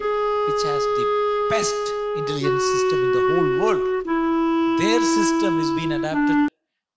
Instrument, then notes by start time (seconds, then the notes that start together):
clarinet
0.00 G#4
2.40 F#4
4.04 E4
6.10 D4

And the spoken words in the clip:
which has the best intelligence system in the whole world, their system is being adapted